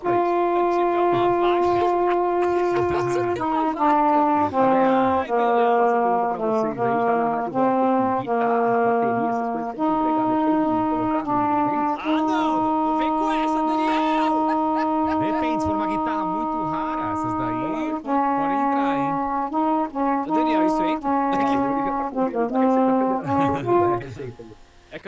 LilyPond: \new Staff \with { instrumentName = "saxophone" } { \time 4/4 \tempo 4 = 80 f'1~ | f'8 dis'8 d'4 c'4 ais4~ | ais8 a8 ais4 c'4 ais4~ | ais4 dis'2 d'4 |
dis'1~ | dis'1 | cis'2 dis'8 cis'8 dis'4 | cis'4. c'16 ais16 c'4 cis'8 f'8 | }